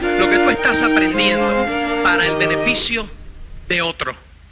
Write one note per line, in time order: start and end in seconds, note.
0.00 0.55 D4
0.00 0.54 F4
0.00 1.11 A#4
0.00 0.57 F5
0.54 1.38 D#4
0.54 1.10 D#4
0.54 1.13 G5
1.11 1.67 G#3
1.11 1.66 C5
1.11 2.25 F5
1.38 1.52 D4
1.54 1.66 C4
1.66 2.20 A#3
1.66 2.21 D4
1.66 2.79 A#4
2.20 2.76 D#3
2.20 2.79 G4
2.20 2.80 D#5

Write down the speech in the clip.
lo que tú estás aprendiendo, para el beneficio de otro.